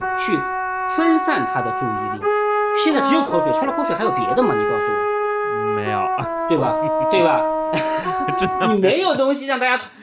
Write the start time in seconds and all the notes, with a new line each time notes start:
0.00 F#4
2.22 G#4
2.92 C#4
3.29 D#4
3.67 E4
4.01 F#4
4.40 G#4
5.85 F#4
6.21 E4
6.60 D#4
8.04 F#4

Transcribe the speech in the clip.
去分散他的注意力。现在只有口水，除了口水还有别的吗？你告诉我，没有，对吧？对吧？真的，你没有东西让大家，